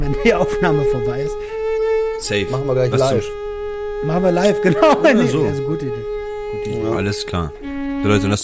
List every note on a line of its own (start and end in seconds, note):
0.02 1.48 G#4
1.48 2.22 A4
2.24 7.61 G#4
7.61 8.35 C#4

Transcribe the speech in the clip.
wenn die Aufnahme vorbei ist. Safe. Machen wir gleich Was live. Machen wir live, genau. Nee, so. Also gute Idee. Gute Idee. Alles klar. Leute, lass